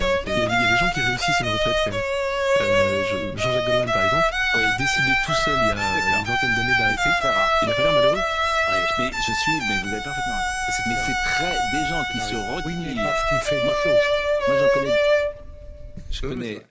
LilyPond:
\new Staff \with { instrumentName = "violin" } { \time 4/4 \tempo 4 = 125 cis''8 dis''8 f''4 fis''8 f''8 dis''4 | cis''2. dis''4 | e''4 fis''4 g''4 e''4 | a''4 g''4. f''8 e''4 |
d''4 e''2 a''4 | g''8 fis''2.~ fis''8~ | fis''2. e''4 | d''2 cis''4 d''4 | }